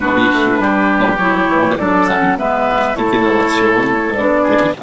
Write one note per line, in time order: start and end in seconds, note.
0.00 0.32 B3
0.00 1.16 D4
0.00 0.58 F#4
0.00 1.17 B4
0.32 0.59 A3
0.59 1.18 G3
0.59 1.78 G4
1.17 1.47 F#3
1.17 1.78 E4
1.17 1.77 C#5
1.47 1.77 E3
1.77 2.39 F#3
1.77 2.08 D4
1.77 2.38 A4
1.77 2.07 D5
2.07 2.37 C#4
2.07 2.37 F#5
2.37 2.95 G#3
2.37 2.95 B3
2.37 2.97 B4
2.37 2.95 E5
2.95 4.14 A3
2.95 4.14 E4
2.95 4.42 A4
2.95 4.14 C#5
4.14 4.74 B3
4.14 4.74 D4
4.14 4.74 D5
4.42 4.72 G#4